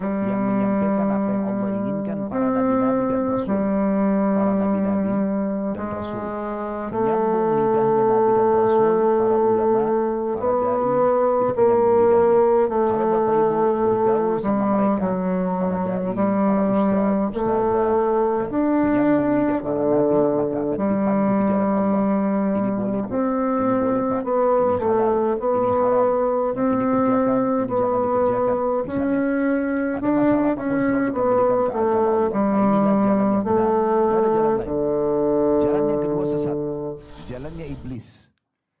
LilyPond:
\new Staff \with { instrumentName = "bassoon" } { \time 4/4 \tempo 4 = 52 g2 c'4 g4~ | g4 gis4 a2~ | a4 b4 ais4 a4~ | a8 g8 fis4 g4 a4 |
d'4 d4 g2 | c'4 b8 a8 b4 c'4 | b4 cis'4 d'8 cis'8 b8 a8 | g4 a4 d2 | }